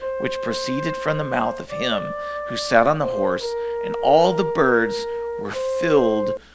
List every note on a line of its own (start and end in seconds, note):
0.00 1.68 C5
1.68 2.96 D5
3.00 3.40 C5
3.40 5.52 A#4
5.52 6.37 C5